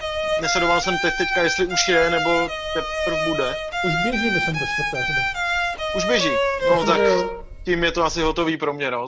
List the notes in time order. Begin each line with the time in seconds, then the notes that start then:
0.00 D#5
0.42 F5
0.83 G5
1.70 F5
2.48 D#5
3.72 F5
4.12 G5
4.54 G#5
4.94 G5
5.34 F5
5.78 D#5
6.19 C#5
6.60 C5
6.79 A#4